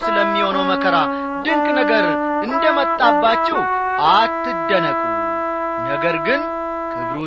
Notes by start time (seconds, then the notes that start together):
0.01 E4
0.51 C#4
1.47 D4
2.50 E4
3.01 D4
3.26 E4
3.54 F#4
4.05 E4